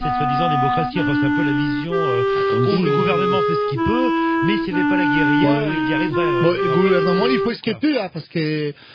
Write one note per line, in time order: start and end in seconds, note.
0.00 0.92 B3
0.92 1.86 D4
1.89 2.81 G4
2.81 3.74 G#4
3.74 4.68 E4
4.69 5.62 D4
5.63 6.10 D#4
6.10 6.55 F4
6.55 7.49 G4